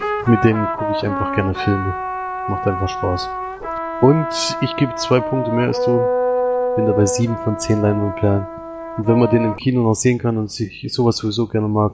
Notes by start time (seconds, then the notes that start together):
0.00 G#4
0.26 F#4
0.52 E4
0.78 D#4
1.04 C#4
1.54 F#4
3.63 E4
5.16 D#4
5.70 B3
7.25 E4
9.04 D#4